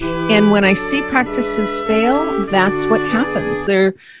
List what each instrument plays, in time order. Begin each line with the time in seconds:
0.00 tuba E3, viola E4 G4, oboe B4
0.60 tuba F#3, viola D4 A4, oboe D5
1.25 tuba G#3, viola B4, oboe E5
1.85 tuba A3, viola C#4 A4
2.16 viola G4
2.46 tuba D3, viola D4 F#4, oboe D5
3.08 tuba B3, viola G#4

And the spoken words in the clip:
And when I see practices fail, that's what happens. They're